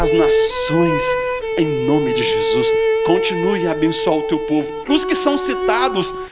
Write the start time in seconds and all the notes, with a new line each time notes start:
0.01 A4
0.49 B4
1.40 A4
4.87 F#4